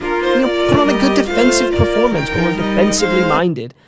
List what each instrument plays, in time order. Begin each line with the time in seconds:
0.00 cello A#3, viola D4, violin F4 A#4
0.20 viola D#4, violin C5
0.41 viola F4, violin A#4 D5
0.65 cello A3
0.84 cello G3, viola G4, violin D#5
1.25 cello A3, viola F4, violin C5 F5
1.70 cello A#3, violin A#4 D5
2.11 cello D#3, viola D#4, violin G5
2.34 cello F3
2.53 cello G3, violin D#5
2.97 cello G#3, violin C5 F5
3.30 viola C4